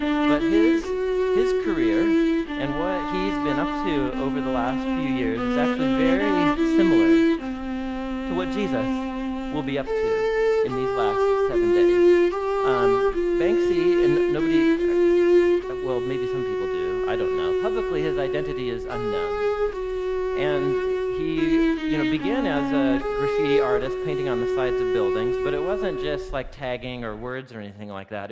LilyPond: \new Staff \with { instrumentName = "viola" } { \time 4/4 \tempo 4 = 73 d'8 e'8 fis'4 e'4 d'4~ | d'4 c'4. b8 c'8 d'8 | e'4 c'2. | a'4 g'4 f'4 g'4 |
f'4. e'8 f'4 fis'4~ | fis'2. gis'4 | fis'2 e'8 dis'8 cis'4 | gis'4 fis'2. | }